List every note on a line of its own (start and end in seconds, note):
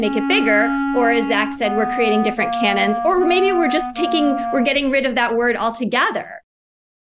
0.00 1.58 C#4
1.60 2.36 B3
2.36 3.15 A#3
3.16 3.93 B3
3.93 4.72 A#3